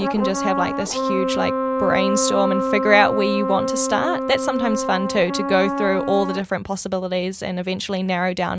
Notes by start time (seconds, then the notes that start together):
0.00 C#4
0.19 C4
0.30 C#4
0.92 C4
5.25 C#4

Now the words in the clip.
you can just have like this huge like brainstorm and figure out where you want to start. That's sometimes fun too to go through all the different possibilities and eventually narrow down